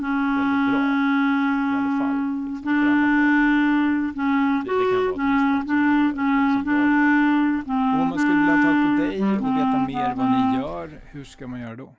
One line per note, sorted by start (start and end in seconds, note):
0.00 2.62 C#4
2.62 4.13 D4
4.14 4.64 C#4
4.65 5.14 F#4
5.14 5.64 C#4
5.65 6.13 D4
6.13 6.63 C#4
6.63 7.63 D4
7.65 8.13 C4
8.13 9.13 D4
9.15 9.39 G3
9.39 9.89 C4
9.90 10.14 B3
10.14 10.64 C4